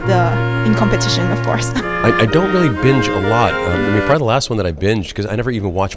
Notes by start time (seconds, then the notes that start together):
0.00 A#2 C#4 F4 A#4
1.78 F3 F4 G#4 D5
2.26 G3 D#4 A#4 D#5
2.75 G#3 C5 F5
3.22 A#3 D4 A#4
3.48 G#3 C4
3.69 G3 D4 B4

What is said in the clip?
the in competition, of course? I, I, don't really binge a lot. Um, I mean, probably the last one that I binged because I never even watch